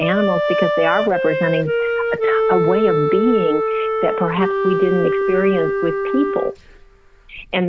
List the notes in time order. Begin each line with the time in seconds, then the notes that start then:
0.00 D5
1.10 C5
1.65 A#4
2.18 A4
4.36 G4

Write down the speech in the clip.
animals because they are representing a, t- a way of being that perhaps we didn't experience with people and